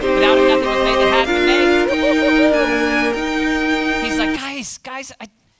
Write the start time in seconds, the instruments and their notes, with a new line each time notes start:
0.00 cello C4, viola D#4, violin G4 C5
0.61 viola G4, violin C5 D#5
1.24 cello D4, viola F4, violin A#4 F5
1.88 cello D#4, viola D#4, violin G5
2.50 viola A#3, cello D4, violin G#5
3.13 cello D#4, viola D#4, violin G5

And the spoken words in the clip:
Without him, nothing was made that has been made. He's like, guys, guys, I,